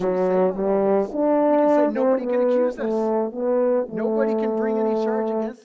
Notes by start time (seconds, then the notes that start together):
0.00 F#3
0.54 G3
1.12 D4
1.93 C4
2.19 B3
2.78 A3
3.32 B3
3.88 A3